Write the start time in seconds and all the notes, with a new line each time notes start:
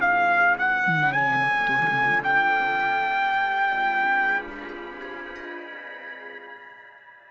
0.00 F5
0.58 F#5
1.12 G#5
2.23 G5